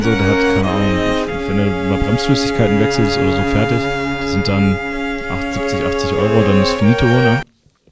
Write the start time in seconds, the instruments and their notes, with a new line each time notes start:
0.00 cello A#3, viola C#4, violin A#4 F#5
0.62 cello C4, viola D#4, violin G#4 D#5
1.27 viola C#4, cello C#4, violin F5
2.55 cello C#3
4.91 cello C#4
5.51 viola G#4, violin C#5
6.20 cello C4
6.79 cello A#3, viola A#4, violin G5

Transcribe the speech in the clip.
So, der hat, keine Ahnung, wenn du mal Bremsflüssigkeiten wechselst oder so fertig, das sind dann 8, 70, 80 Euro, dann ist finito, ne?